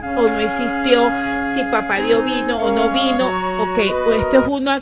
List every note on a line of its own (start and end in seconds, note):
0.00 1.94 C#3
0.00 1.93 C#4
0.00 2.55 G#4
0.00 1.93 F5
1.93 2.58 C4
1.93 2.57 D#4
1.93 2.54 G#5
2.54 2.89 A#3
2.54 3.20 C#4
2.54 3.85 C#5
2.54 3.18 F5
2.89 3.18 G#3
3.18 3.82 F#3
3.18 4.47 F#4
3.18 3.83 A#5
3.85 4.49 B3
3.85 4.16 B4
3.85 4.49 D#5
4.16 4.48 A#4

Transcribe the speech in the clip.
o no existió, si papá Dios vino o no vino, ok, pues esto es una